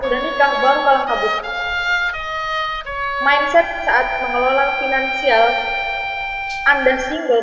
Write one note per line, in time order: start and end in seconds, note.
0.02 1.06 C#5
1.06 1.42 D#5
1.43 2.12 F5
2.12 2.84 D#5
2.85 3.56 C#5
3.57 7.15 G5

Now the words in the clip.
sudah nikah baru kalah kabut. Mindset saat mengelola finansial anda single